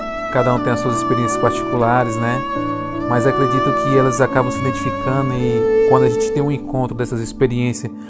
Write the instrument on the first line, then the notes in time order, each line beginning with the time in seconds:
viola
0.00 E5
0.57 D5
1.81 C#5
3.01 D5
4.17 C#5
5.38 A4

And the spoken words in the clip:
cada um tem as suas experiências particulares, né? Mas acredito que elas acabam se identificando e quando a gente tem um encontro dessas experiências